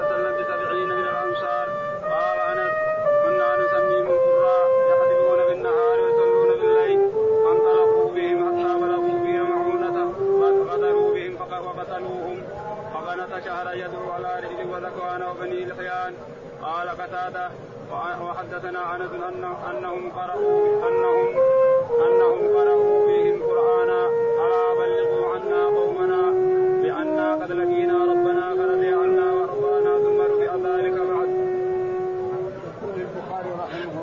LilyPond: \new Staff \with { instrumentName = "horn" } { \time 4/4 \tempo 4 = 59 d''2 dis''4 d''4 | c''4. ais'4 a'16 g'16 a'4 | f'2 g'8 gis'8 ais'4~ | ais'1~ |
ais'1 | gis'8 ais'8 c''8 ais'8 gis'4 ais'4~ | ais'4 gis'8 fis'4 dis'8 f'4 | fis'4 gis'4 fis'2 | }